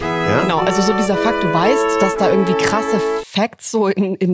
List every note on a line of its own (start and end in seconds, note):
0.00 0.53 E3
0.00 0.53 B3
0.00 0.53 G#4
0.00 0.56 E5
0.54 1.09 F#3
0.54 1.08 F#4
0.54 1.10 A4
0.54 1.62 D5
1.09 1.60 G#3
1.09 2.12 E4
1.09 1.62 B4
1.60 3.22 A3
1.60 2.16 A4
1.60 2.16 C#5
2.12 3.20 C#4
2.12 3.23 E4
2.12 3.23 A4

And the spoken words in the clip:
Ja? Genau, also so dieser Fakt, du weißt, dass da irgendwie krasse Facts so in, in